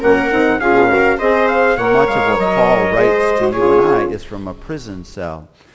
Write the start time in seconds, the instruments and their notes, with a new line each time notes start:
0.00 bassoon A#3, saxophone C#4, viola A#4, trumpet F#5
0.31 bassoon C4, saxophone D#4
0.59 bassoon C#4, saxophone F4, viola G#4, trumpet F5
0.89 saxophone F#4, viola A#4
1.17 bassoon C4, saxophone G#4, viola C5, trumpet D#5
1.48 trumpet F5
1.76 bassoon A#3, saxophone A#4, viola C#5, trumpet F#5
2.07 bassoon G#3, trumpet F5
2.38 bassoon F#3, trumpet D#5
2.94 bassoon G#3, saxophone G#4, viola C5
3.38 saxophone F#4
3.51 bassoon C#3, saxophone F4, viola G#4, trumpet C#5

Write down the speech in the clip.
go to the world. So much of what Paul writes to you and I is from a prison cell.